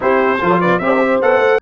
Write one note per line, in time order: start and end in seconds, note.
0.00 0.41 C4
0.00 0.38 E4
0.00 0.41 G4
0.00 0.60 C5
0.41 0.79 F3
0.41 0.81 F4
0.41 0.60 A4
0.60 0.81 B4
0.60 0.78 D5
0.78 1.20 C4
0.78 1.22 G4
0.78 1.58 C5
0.78 1.19 E5
1.21 1.38 B3
1.21 1.58 A4
1.21 1.58 F#5
1.38 1.58 A3